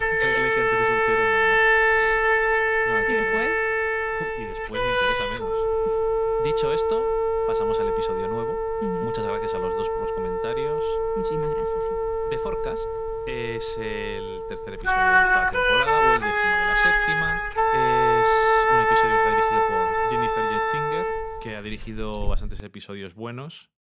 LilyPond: \new Staff \with { instrumentName = "oboe" } { \time 4/4 \tempo 4 = 89 a'1~ | a'2. b'4 | a'1~ | a'1~ |
a'1~ | a'2 fis'4 b'8 a'8 | gis'2 a'2~ | a'1 | }